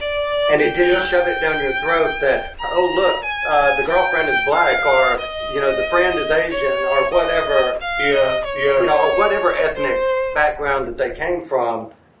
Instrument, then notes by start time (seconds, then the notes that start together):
violin
0.00 D5
0.58 G5
2.58 A#5
3.22 G#5
3.89 G5
4.51 F5
5.18 D#5
6.50 C#5
7.11 D#5
7.80 F5
8.12 D#5
8.44 C#5
9.74 C5